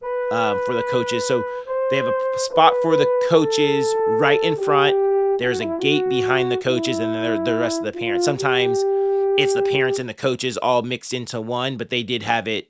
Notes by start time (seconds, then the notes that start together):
0.01 B4
1.66 C5
2.51 B4
3.33 A4
4.57 G4
5.42 F#4
5.60 E4
5.79 F#4
6.64 E4
7.94 F4
8.35 G4